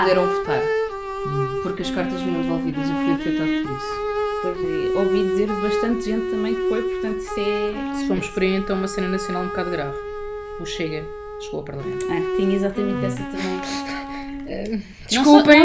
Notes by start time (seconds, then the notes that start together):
0.00 G4
0.45 A4
0.89 G4
1.81 C4
2.73 C#4
3.18 D#4
3.64 G#4
4.55 F#4
5.47 G#4
5.89 F#4
7.26 G#4
7.73 C#4
8.18 G#4
11.79 F#4
12.74 B3
13.16 C#4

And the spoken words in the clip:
puderam votar Hum. porque as cartas vinham devolvidas. Eu fui afetado por isso. Pois ouvi dizer de bastante gente também que foi, portanto isso é. Se formos por aí, então uma cena nacional um bocado grave. O Chega chegou ao Parlamento. Ah, tinha exatamente essa também. Desculpem,